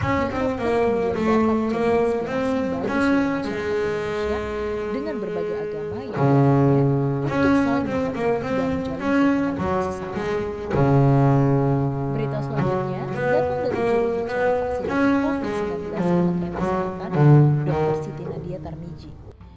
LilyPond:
\new Staff \with { instrumentName = "double bass" } { \time 4/4 \tempo 4 = 105 cis'8 c'8 ais4 a4 ais4 | c'4 cis'4 gis2~ | gis2~ gis8. cis4~ cis16~ | cis8. cis'4 c'8 ais8 c'4 cis'16~ |
cis'8. fis4 gis4 cis4~ cis16~ | cis2 fis4 b4 | ais4 b4 cis'4 gis4 | f4 fis4 d4 dis4 | }